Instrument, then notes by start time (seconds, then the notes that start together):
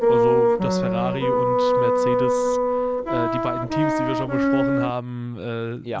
bassoon
0.00 A#3
0.58 F#3
1.19 B3
3.05 E4
3.69 D#4
4.27 C#4